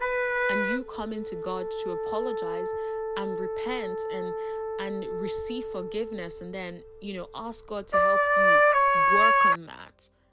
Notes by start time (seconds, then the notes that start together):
0.00 B4
0.80 A4
7.92 D5
8.73 C#5